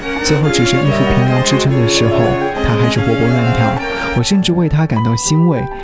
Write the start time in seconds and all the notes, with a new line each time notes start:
0.00 A#3 C#4 A#4 F#5
0.22 C4 D#4
0.43 C#4 F4 G#4 F5
0.64 C#5
0.84 G3 A#4 D#5
1.25 G#3 G#4 C5
1.48 F#4
1.67 C#3 F4 G#4 C#5
2.52 G#3 C4 D#5
2.95 C#4 F5
3.35 C4
3.78 A#3 A#4 G5